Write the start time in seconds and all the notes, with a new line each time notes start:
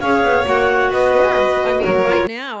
0.00 C#4 G#4 C#5 F5
0.23 B3
0.44 A#3 F#4 F#5
0.90 B3 B4 D#5
1.80 F#3 A#4 C#5
2.07 F4